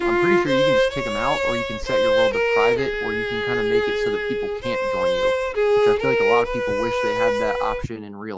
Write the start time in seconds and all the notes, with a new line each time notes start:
0.00 F4
0.46 C5
0.90 C#5
1.85 C5
2.31 A#4
2.76 G#4
4.61 C5
5.54 G#4
5.99 A#4
6.44 B4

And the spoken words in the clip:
I'm pretty sure you can just kick them out, or you can set your world to private, or you can kind of make it so that people can't join you which I feel like a lot of people wish they had that option in real